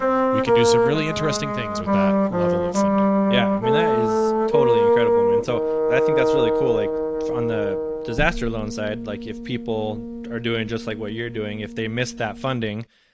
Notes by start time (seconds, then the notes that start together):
0.00 C4
0.45 A#3
0.93 G#3
1.85 G3
2.31 F3
2.73 G3
3.60 A3
4.50 A#3
5.47 D#3
8.19 A#3